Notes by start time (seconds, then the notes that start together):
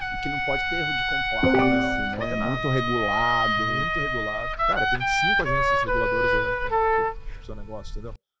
0.00 F#5
2.20 D#5
4.57 E5
4.75 F#5
5.00 G5
5.44 C#5
5.87 B4
6.70 A4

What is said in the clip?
E que não pode ter erro de compliance, não, né? Pode Muito regulado. Muito regulado. Cara, tem cinco agências reguladoras olhando pro seu, pro seu negócio, entendeu?